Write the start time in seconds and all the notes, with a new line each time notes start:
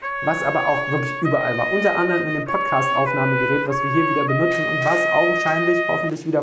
0.02 C#5
1.24 D#5
2.46 C#5
3.06 B4
3.69 C#5
4.27 D#5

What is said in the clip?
was aber auch wirklich überall war. Unter anderem in dem Podcast-Aufnahmegerät, was wir hier wieder benutzen und was augenscheinlich hoffentlich wieder